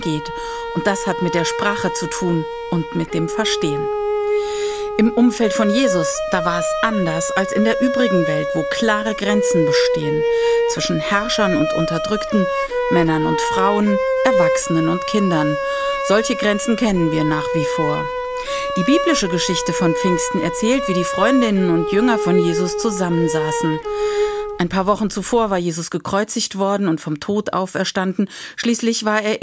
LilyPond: \new Staff \with { instrumentName = "violin" } { \time 4/4 \tempo 4 = 78 ais'1 | gis'2. cis''4 | dis''4 cis''2. | b'4 ais'4 dis''2 |
cis''8 b'8 ais'4 c''4 cis''4~ | cis''2 b'2 | cis''4 b'2 cis''4 | gis'2 ais'4 gis'4 | }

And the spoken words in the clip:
geht. Und das hat mit der Sprache zu tun und mit dem Verstehen. Im Umfeld von Jesus, da war es anders als in der übrigen Welt, wo klare Grenzen bestehen zwischen Herrschern und Unterdrückten, Männern und Frauen, Erwachsenen und Kindern. Solche Grenzen kennen wir nach wie vor. Die biblische Geschichte von Pfingsten erzählt, wie die Freundinnen und Jünger von Jesus zusammensaßen. Ein paar Wochen zuvor war Jesus gekreuzigt worden und vom Tod auferstanden, schließlich war er